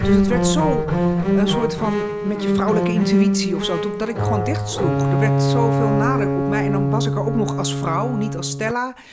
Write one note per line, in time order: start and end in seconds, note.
0.01 0.31 G3
0.31 0.60 F3
0.60 0.90 D#3
0.91 1.21 F3
1.23 1.50 G3
1.50 1.80 D#3
1.81 2.39 G#3
2.39 2.69 G3
2.71 2.99 F3
2.99 3.59 G3
3.59 4.17 G#3
4.17 4.77 G#2
4.80 8.70 C#3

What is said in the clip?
Dus het werd zo een soort van met je vrouwelijke intuïtie of zo... dat ik gewoon dichtsloeg. Er werd zoveel nadruk op mij. En dan was ik er ook nog als vrouw, niet als Stella.